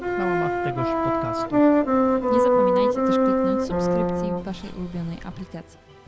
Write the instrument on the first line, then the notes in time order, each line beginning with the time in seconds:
bassoon
0.00 F4
0.75 E4
1.50 D4
1.85 C4
2.20 B3
2.93 C4
3.69 F3